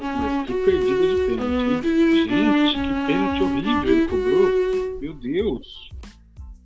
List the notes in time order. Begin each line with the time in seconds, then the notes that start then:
0.00 C#4
0.48 F#4
1.37 B3
1.83 E4
2.29 D4
2.73 C#4
3.64 D4
3.86 E4
4.08 F#4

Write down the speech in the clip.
Mas que perdida de pênalti, hein? Gente, que pênalti horrível ele cobrou. Meu Deus.